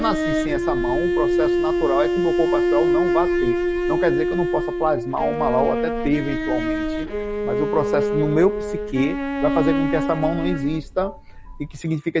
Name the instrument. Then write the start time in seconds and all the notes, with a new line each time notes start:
viola
0.00 D#4
0.48 F4
5.18 A#3
6.12 D#4
7.08 G#3
8.94 C#4